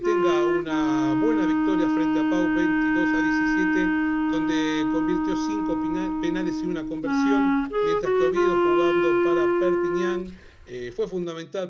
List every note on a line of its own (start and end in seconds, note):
0.00 0.64 F4
0.65 7.03 D#4
7.03 7.67 C#4
7.70 8.02 G#4
8.02 8.33 F#4
8.33 10.24 F4